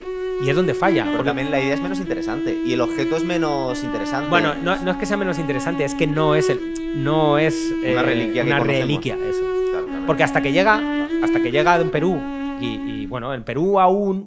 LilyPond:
\new Staff \with { instrumentName = "viola" } { \time 4/4 \tempo 4 = 146 fis'2 e'8 d'8 cis'4~ | cis'4 e'2.~ | e'4 d'2 cis'4~ | cis'2. fis'4 |
e'1~ | e'2 fis'2 | cis'2 d'4 e'4 | f'8 fis'8 cis'2. | }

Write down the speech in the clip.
Y es donde falla. Porque porque- también la idea es menos interesante. Y el objeto es menos interesante. bueno, no, no es que sea menos interesante, es que no es, el, no es Una eh, reliquia una reliquia, eso es. Claro. Porque hasta que llega, hasta que llega en Perú, y, y, bueno, en Perú aún